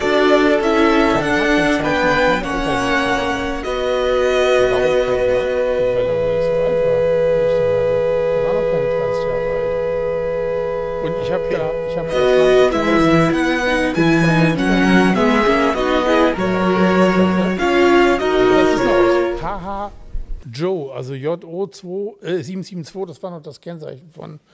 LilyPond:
<<
  \new Staff \with { instrumentName = "violin" } { \time 4/4 \tempo 4 = 99 d''4 e''4 fis''4 g''4 | fis''2 dis''2~ | dis''2 e''2~ | e''1~ |
e''1 | dis''4 e''4 fis''4 gis''4 | fis''4 e''4 dis''4 cis''4~ | cis''4 f''4 dis''4 cis''4 | }
  \new Staff \with { instrumentName = "violin" } { \time 4/4 a'2. b'4 | cis''2 b'2~ | b'1~ | b'1~ |
b'1~ | b'1~ | b'8 ais'8 gis'4 fis'8 gis'8 ais'4~ | ais'4 cis''4 ais'2 | }
  \new Staff \with { instrumentName = "viola" } { \time 4/4 fis'4 e'4 d'2 | cis'2 fis'2~ | fis'2 gis'2~ | gis'1~ |
gis'1 | fis'4 e'4. dis'8 e'8 dis'8 | cis'4 b8 cis'8 dis'8 e'8 fis'4~ | fis'4 f'4 fis'4 f'4 | }
  \new Staff \with { instrumentName = "cello" } { \time 4/4 d'4 cis'4 d'4 b4 | ais2 b2~ | b2 e2~ | e1~ |
e1 | b4 gis8 e8 b4 e4 | fis4 gis8 ais8 b4 fis4~ | fis4 cis'4 dis'4 ais4 | }
>>